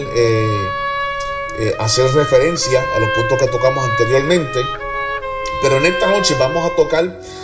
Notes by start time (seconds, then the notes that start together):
0.00 C#5
1.72 D#5
2.60 C5
3.45 C#5
4.34 D#5
4.79 C#5
5.21 C5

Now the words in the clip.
eh, eh, hacer referencia a los puntos que tocamos anteriormente. Pero en esta noche vamos a tocar